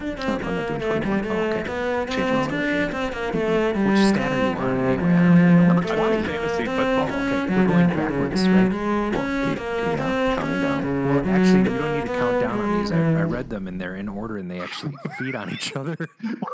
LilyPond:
\new Staff \with { instrumentName = "cello" } { \time 4/4 \tempo 4 = 144 d'8 c'8 ais4 a8 g8 a4 | b4 c'4 d'4 c'8 ais8 | a4 g4 c'4 c4 | f2 a4 ais4 |
c'4 cis'4 fis8 f8 dis8 cis8 | fis4 gis4 cis'4 ais4 | c'4 cis'4 cis4 fis4 | ais4 b4 gis4 e4 | }